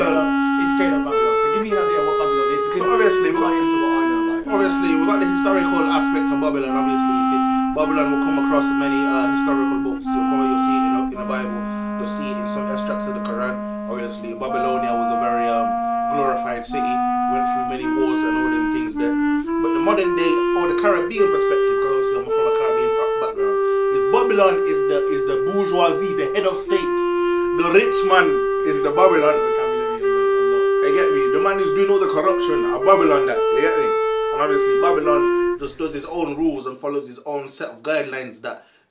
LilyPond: \new Staff \with { instrumentName = "clarinet" } { \time 4/4 \tempo 4 = 54 cis'4 a'8 gis'4 fis'8 e'4 | cis'2 c'4 cis'4~ | cis'4 c'4 gis2~ | gis4 ais2 b4 |
dis'4 d'8 e'8 f'4 g'4 | a'4 g'2. | f'4 g'4 a'4 g'4~ | g'4 f'8 g'8 a'4 g'8 f'8 | }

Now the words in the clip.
Straight up, it's straight up Babylon. So give me an idea of what Babylon is because So obviously, we'll tie into what I know about it. Obviously, we've got the historical aspect of Babylon. Obviously, you see, Babylon will come across many uh, historical books. You'll come, you'll see it in the, in the Bible. You'll see it in some extracts of the Quran. Obviously, Babylonia was a very um, glorified city. Went through many wars and all them things there. But the modern day or the Caribbean perspective, because obviously I'm from a Caribbean background, is Babylon is the is the bourgeoisie, the head of state. The rich man is the Babylon. The vocabulary on, the, on lock. You get me? The man who's doing all the corruption, a Babylon that, you get me? And obviously Babylon just does his own rules and follows his own set of guidelines that